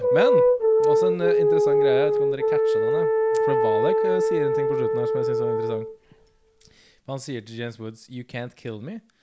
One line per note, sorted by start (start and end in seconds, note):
0.00 0.60 B4
0.60 1.19 A4
1.19 2.38 G#4
2.38 5.98 A4